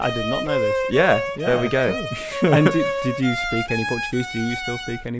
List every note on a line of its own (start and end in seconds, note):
0.02 0.46 D#5
0.46 0.91 C5
0.91 1.37 C#5
1.39 2.30 D#5
2.30 3.22 C#5
3.22 3.67 F5
3.67 4.12 G#5
4.12 5.04 F#5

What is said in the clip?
I did not know this. Yeah, yeah there we go. Cool. and did, did you speak any Portuguese? Do you still speak any